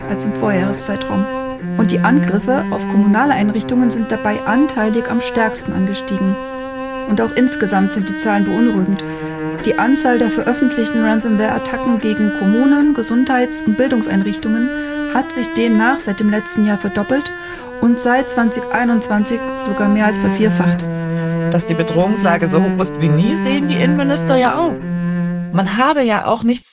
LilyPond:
\new Staff \with { instrumentName = "cello" } { \time 4/4 \tempo 4 = 75 c4 c'4 f4 g4 | c4 c'4 b4 c'4~ | c'4 d'4 dis'4 dis4 | dis'4 d'4 c'4 d'4 |
dis'2 d'4 e'4 | f'2 b2 | c'4 g8 f8 e4 a8 g8 | fis8 d8 g8 f8 e8 c8 f4 | }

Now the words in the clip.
als im Vorjahreszeitraum. Und die Angriffe auf kommunale Einrichtungen sind dabei anteilig am stärksten angestiegen. Und auch insgesamt sind die Zahlen beunruhigend. Die Anzahl der veröffentlichten Ransomware-Attacken gegen Kommunen, Gesundheits- und Bildungseinrichtungen hat sich demnach seit dem letzten Jahr verdoppelt und seit 2021 sogar mehr als vervierfacht. Dass die Bedrohungslage so hoch ist wie nie, sehen die Innenminister ja auch. Man habe ja auch nichts